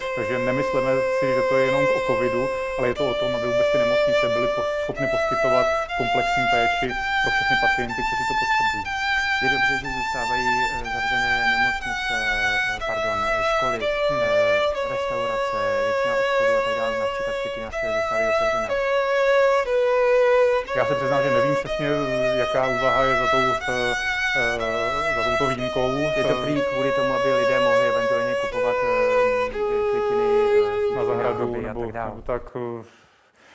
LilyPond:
\new Staff \with { instrumentName = "violin" } { \time 4/4 \tempo 4 = 61 c''2. d''4~ | d''4 e''4 f''4 g''4 | a''4 g''4 a''4 g''4 | fis''4 e''4 d''4 cis''4~ |
cis''2 e''4 cis''4 | b'4 cis''4 dis''4 e''4 | fis''4 e''4 dis''4 cis''4~ | cis''4 b'4 gis'2 | }